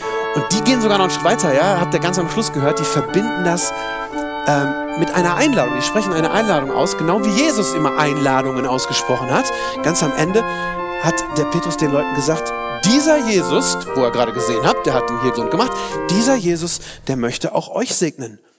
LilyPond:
<<
  \new Staff \with { instrumentName = "oboe" } { \time 4/4 \tempo 4 = 117 cis''4 d''2.~ | d''4 e''4 fis''4 g''4 | fis''4. g''8 a''2 | g''4 f''4 e''2~ |
e''4 f''8 g''8 gis''4 g''4 | gis''4 a''4 ais''4 a''4 | g''2 f''4 dis''4~ | dis''4 d''4 dis''4 c''4 | }
  \new Staff \with { instrumentName = "saxophone" } { \time 4/4 a'1~ | a'1~ | a'2. d''4~ | d''4 b'4 c''2~ |
c''4 ais'4 c''2~ | c''2 d''4 a'4 | d''4 c''8 ais'8 a'4 ais'4 | c''4 ais'2. | }
  \new Staff \with { instrumentName = "trombone" } { \time 4/4 e'4 fis'2.~ | fis'4 cis'4 d'4 e'4 | d'2~ d'8 e'8 f'4 | d'4 g'2.~ |
g'4 f'2 e'4 | f'1~ | f'4 e'4 c'4 g'4 | f'2 dis'8 f'8 g'4 | }
  \new Staff \with { instrumentName = "tuba" } { \time 4/4 a4 d2.~ | d4 a4 d'4 cis'4 | d'2 d4 d'4 | b4 g4 c'2~ |
c'4 cis'4 c'8 ais8 c'4 | f4 f'8 e'8 d'4 c'4 | ais4 c'4 f4 g4 | a4 ais4 g4 dis4 | }
>>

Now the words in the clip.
Und die gehen sogar noch einen Schritt weiter, ja, habt ihr ganz am Schluss gehört, die verbinden das ähm, mit einer Einladung. Die sprechen eine Einladung aus, genau wie Jesus immer Einladungen ausgesprochen hat. Ganz am Ende hat der Petrus den Leuten gesagt, dieser Jesus, wo er gerade gesehen hat, der hat ihn hier gesund gemacht, dieser Jesus, der möchte auch euch segnen.